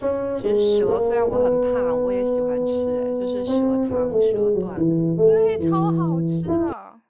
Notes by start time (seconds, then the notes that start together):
0.01 C#4
0.43 G#3
0.88 A#3
1.31 B3
3.47 C4
3.90 B3
4.12 A3
4.32 G#3
4.54 F#3
4.76 E3
5.17 A3
5.59 E3
6.47 E4